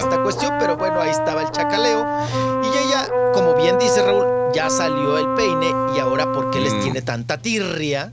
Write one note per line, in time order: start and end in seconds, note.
0.00 0.35 C4
0.39 0.77 D4
0.77 1.52 D#4
1.52 2.29 D4
2.30 3.07 C4
3.08 4.59 B3
4.59 6.90 C4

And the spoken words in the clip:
esta cuestión, pero bueno, ahí estaba el chacaleo. Y ella, como bien dice Raúl, ya salió el peine y ahora, ¿por qué les Mm. tiene tanta tirria?